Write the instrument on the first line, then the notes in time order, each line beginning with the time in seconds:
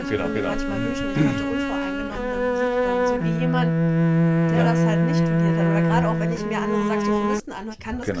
cello
0.00 C#4
2.15 B3
3.19 E3
6.37 G#3